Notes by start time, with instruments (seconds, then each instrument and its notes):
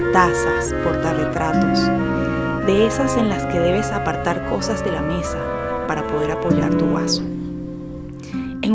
0.00 bassoon A#3, cello F4, trumpet A#4, flute C#5
0.65 bassoon C4, cello D#4, trumpet G#4, flute D#5
1.01 trumpet F#4
1.32 bassoon C#4, cello C#4, trumpet F4, flute F5
1.96 bassoon F#3, trumpet A#4, flute D#5
2.61 bassoon G#3, cello C4, trumpet G#4
3.27 bassoon C#3, cello C#4, flute F5
4.25 flute E5
4.57 bassoon F#3, trumpet A4, flute D5
5.22 bassoon G#3, cello B3, trumpet E4
5.88 cello A3, bassoon A3, flute C#5
6.52 bassoon E3, cello G#3, flute B4